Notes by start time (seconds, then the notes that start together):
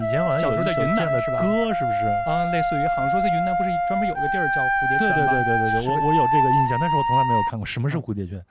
0.00 E5
1.67 F5
4.14 G5
5.85 A5
6.66 A#5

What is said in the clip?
以前好像有小时候在云一首这样的南是吧歌，是不是？啊、类似于好像说在云南不是专门有个地儿叫蝴蝶泉对吧？对对对对对，我我有这个印象，但是我从来没有看过什么是蝴蝶泉。